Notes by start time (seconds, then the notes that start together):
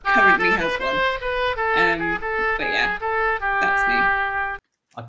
0.04 G4
0.38 A4
0.59 B4
0.79 C5
1.21 B4
1.56 A4
1.99 G#4
2.21 A4
2.59 G#4
3.00 A4
3.40 G4